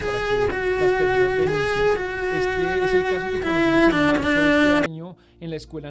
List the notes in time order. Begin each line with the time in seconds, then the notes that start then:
0.00 G#4
0.50 F#4
1.47 G#4
1.96 F#4
3.43 E4
3.91 D4
4.17 C#4 D4